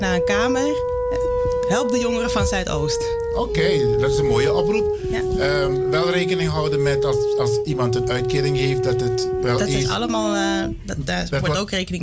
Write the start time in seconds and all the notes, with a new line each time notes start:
0.00 B4
2.69 A#4
3.44 G#4
4.98 F#4
6.52 G#4
7.66 F#4
9.99 E4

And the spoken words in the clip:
naar een kamer. Help de jongeren van Zuidoost. Oké, dat is een mooie oproep. Ja. Ehm, wel rekening houden met als, als iemand een uitkering heeft, dat het wel Dat is eens- allemaal, eh, dat, daar wordt ook rekening